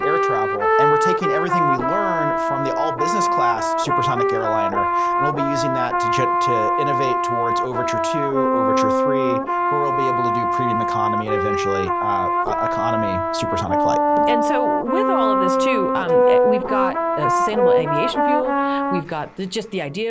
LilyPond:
\new Staff \with { instrumentName = "trombone" } { \time 4/4 \tempo 4 = 101 g'4 a'4 g'8 f'8 e'4~ | e'4 f'4 e'8 f'8 g'8 e'8 | f'4 e'4 f'2~ | f'4 e'4 c'2 |
f'2. g'4 | f'4 e'2 d'4~ | d'4 c'2 b4 | c'8 e'8 f'8 b8 e'8 d'8 cis'4 | }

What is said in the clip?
air travel. And we're taking everything we learn from the all business class supersonic airliner, and we'll be using that to, to innovate towards Overture 2, Overture 3, where we'll be able to do premium economy and eventually uh, economy supersonic flight. And so, with all of this too, um, we've got uh, sustainable aviation fuel. We've got the, just the idea